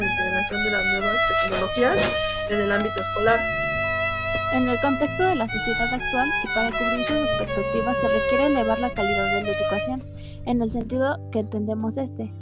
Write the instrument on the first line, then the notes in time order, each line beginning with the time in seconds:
violin
0.00 G#5
0.52 F#5
1.00 E5
1.50 D#5
2.50 E5
5.47 F#5
5.99 G#5
6.45 F#5
6.72 E5
6.97 D#5
7.47 C#5
8.96 F5
9.43 D#5